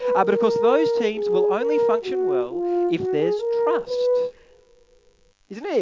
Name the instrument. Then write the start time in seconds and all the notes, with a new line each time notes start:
horn
0.00 B4
0.20 A#4
1.13 G#4
1.57 A#4
2.02 F#4
2.50 F4
2.96 F#4
3.18 G#4
3.39 A#4
3.87 B4